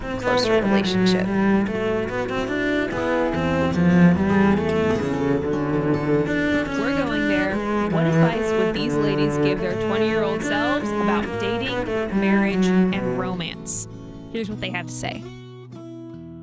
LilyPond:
\new Staff \with { instrumentName = "cello" } { \time 4/4 \tempo 4 = 144 c'8 b8 a8 g8 fis4 g4 | a4 b8 c'8 d'4 b4 | c'4 f4 g4 a4 | cis4 d2 d'4 |
cis'4 d'4 gis4 e4 | a4 d2 a4~ | a4 d'4 gis4 ais4 | b8 a8 g4 fis4 b,4 | }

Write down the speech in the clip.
closer relationship. We're going there. What advice would these ladies give their 20 year old selves about dating, marriage, and romance? Here's what they have to say.